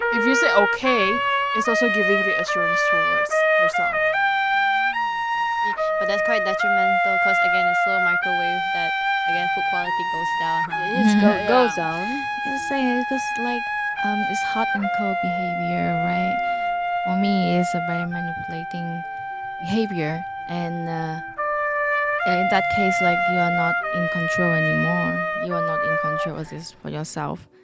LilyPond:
\new Staff \with { instrumentName = "trumpet" } { \time 4/4 \tempo 4 = 73 ais'4 cis''4 dis''4 d''4 | dis''8 f''16 dis''16 g''4 ais''4 dis''4 | f''2 g''2 | ais''4 gis''2.~ |
gis''4 g''4 f''2~ | f''2 g''2~ | g''2 d''4 f''4~ | f''4 dis''2 d''4 | }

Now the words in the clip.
if you say okay it's also giving reassurance towards herself Mm, I see. But that's quite detrimental because, again, it's slow microwave that, again, food quality goes down, huh? It is go, Yeah. goes down. It's the same because like um, it's hot and cold behavior, right? For me, it's a very manipulating behavior, and uh, in that case, like you are not in control anymore. You are not in control of this for yourself.